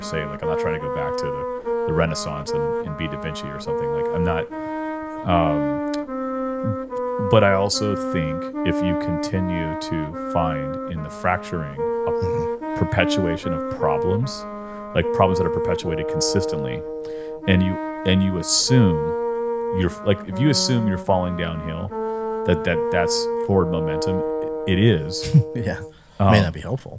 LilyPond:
\new Staff \with { instrumentName = "bassoon" } { \time 4/4 \tempo 4 = 74 gis8 ais8 b4 ais8 gis8 ais8 gis8~ | gis8 ais4 dis'4 d'4 c'8~ | c'8 b4 c'4 d'4 dis'8~ | dis'8 c'4 gis4 ais4 dis'8 |
d'8 c'8 ais8 gis4 ais4 dis8~ | dis4. dis'4. ais4~ | ais8 gis8 fis4 gis4 a4 | ais4 dis2. | }